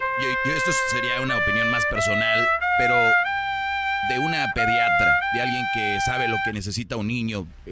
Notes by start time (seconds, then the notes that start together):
0.00 C5
1.27 D5
1.94 E5
2.61 F5
3.24 G5
4.57 F5
5.21 G5